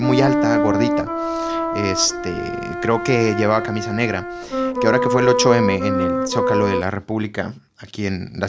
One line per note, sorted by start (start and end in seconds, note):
0.00 1.05 D4
1.05 2.08 E4
2.08 4.45 F4
4.50 4.73 C4
4.73 5.78 B3
5.78 6.29 C4
6.29 6.81 B3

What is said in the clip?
muy alta, gordita, este, creo que llevaba camisa negra, que ahora que fue el 8M en el Zócalo de la República, aquí en la